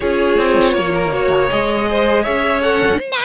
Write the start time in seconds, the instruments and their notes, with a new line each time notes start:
0.00 cello C#4, viola F4, violin G#4 C#5
0.37 cello C4
0.73 cello A#3, violin C#5
0.94 violin A#4
1.11 viola F#4, violin C#5
1.49 cello G#3, viola G#4, violin D#5
1.89 violin C5
2.22 cello C#4, violin C#5 E5
2.62 viola A4, violin F#5